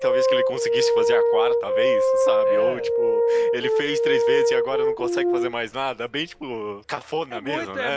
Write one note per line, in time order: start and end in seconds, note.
0.00 0.54 C5
0.54 1.65 A#4
1.65 2.76 C5
2.76 3.60 A#4
3.60 3.85 A4
3.85 4.69 A#4
4.70 4.98 A4
4.98 5.54 F4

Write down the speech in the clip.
talvez que ele conseguisse fazer a quarta vez, sabe? É. Ou, tipo, ele fez três vezes e agora não consegue fazer mais nada. Bem, tipo, cafona É mesmo, muito, né?